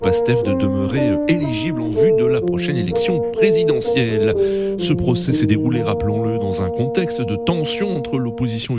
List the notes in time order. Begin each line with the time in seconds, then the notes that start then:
0.01 A#3
0.45 C4
0.96 D4
1.42 D#4
1.94 A3
2.41 F3
2.90 A#3
3.35 A3
3.84 A#3
4.09 A3
4.33 G3
4.78 F3
5.28 D#3
5.73 A#3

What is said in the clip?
PASTEF de demeurer euh, éligible en vue de la prochaine élection présidentielle. Ce procès s'est déroulé, rappelons-le, dans un contexte de tension entre l'opposition